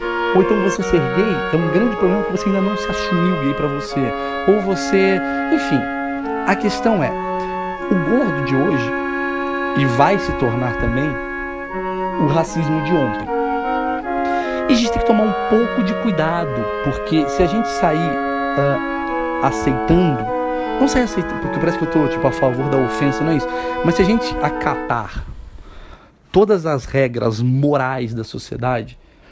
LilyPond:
<<
  \new Staff \with { instrumentName = "flute" } { \time 4/4 \tempo 4 = 77 cis''4 fis''4 gis''4 dis''4~ | dis''4 f''2. | fis''4 a''4 gis''2~ | gis''2. ais''4 |
gis''4 fis''4 f''8 dis''8 f''8 fis''8 | dis''2 f''2 | gis''4 fis''2 gis''4~ | gis''4 fis''2. | }
  \new Staff \with { instrumentName = "oboe" } { \time 4/4 ais'8 c''8 cis''2 c''4~ | c''4 cis''4 gis'2 | a'8 b'8 cis''2.~ | cis''1 |
c''4 ais'4 gis'4 cis''4~ | cis''4 c''4 cis''2~ | cis''2 b'4. a'8 | b'8 gis'8 cis''4 b'4. a'8 | }
  \new Staff \with { instrumentName = "clarinet" } { \time 4/4 f'4 ais'4 gis'2~ | gis'2 cis'2~ | cis'4 fis'4 f'2~ | f'2. fis'8 f'8 |
dis'4 cis'8 dis'8 f'4 ais'4~ | ais'4 gis'2. | e'2 dis'4 e'4~ | e'2. dis'4 | }
  \new Staff \with { instrumentName = "bassoon" } { \time 4/4 ais4 fis4 f8 dis8 gis4~ | gis4 cis4 cis'2 | a8 gis8 fis4 cis'2~ | cis'2. fis4 |
gis4 ais8 c'8 cis'8 c'8 ais8 gis8 | fis4 gis4 cis4 cis'4~ | cis'8 b8 a4 b8 a8 gis8 fis8 | e4 a4 b2 | }
>>